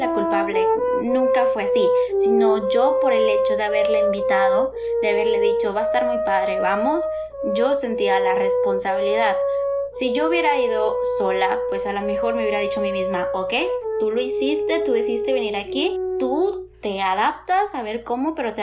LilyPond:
\new Staff \with { instrumentName = "horn" } { \time 4/4 \tempo 4 = 115 e'4 a'8 b'8 c''4 b'4 | g'4 c''2 d''4 | c''4 ais'2 dis''4~ | dis''2 cis''4 b'4~ |
b'4 cis''2 b'4~ | b'2. cis''4~ | cis''2 b'8 a'8 gis'4~ | gis'2 fis'2 | }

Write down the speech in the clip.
la culpable, nunca fue así, sino yo por el hecho de haberle invitado, de haberle dicho va a estar muy padre, vamos, yo sentía la responsabilidad. Si yo hubiera ido sola, pues a lo mejor me hubiera dicho a mí misma, ok, tú lo hiciste, tú decidiste venir aquí, tú te adaptas a ver cómo, pero te